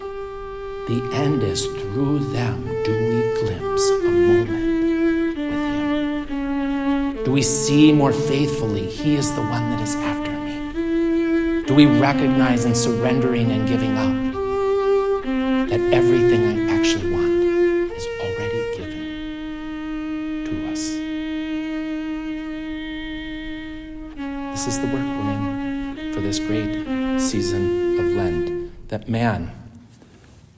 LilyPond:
\new Staff \with { instrumentName = "viola" } { \time 4/4 \tempo 4 = 67 g'2. a'4 | g'8 f'8 e'4 d'4 cis'4 | a2 d'2 | e'4 d'8 c'8 ais4 c'4 |
g'4 c'8 f'4 e'8 f'4 | ais'4 dis'2.~ | dis'2. cis'4~ | cis'4 dis'4 c'8 f'4. | }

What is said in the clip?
The end is through them do we glimpse a moment with Him. Do we see more faithfully, He is the one that is after me? Do we recognize in surrendering and giving up that everything I actually want is already given to us? This is the work we're in for this great season of Lent. That man,